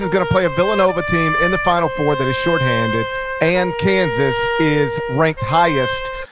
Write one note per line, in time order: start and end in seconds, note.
0.00 0.42 A#4
0.42 0.87 C5
0.87 1.75 D5
1.75 3.53 C5
3.53 5.32 A#4
5.36 6.26 C5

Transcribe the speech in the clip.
is going to play a Villanova team in the Final Four that is shorthanded, and Kansas is ranked highest